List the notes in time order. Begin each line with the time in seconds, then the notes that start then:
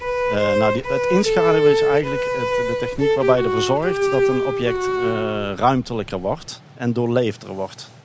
0.00 B4
0.37 C5
0.84 B4
1.24 A4
2.03 B4
2.99 A4
3.21 G4
3.36 F#4
3.82 G4
4.64 F#4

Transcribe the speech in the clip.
Eh, nou, die, het inschaduwen is eigenlijk het, de techniek waarbij je ervoor zorgt dat een object ruimtelijker wordt en doorleefder wordt.